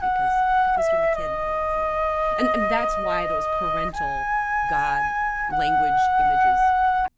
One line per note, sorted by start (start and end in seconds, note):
0.00 0.77 F#5
0.77 1.14 E5
1.14 3.91 D#5
3.93 5.50 G#5
5.50 7.08 F#5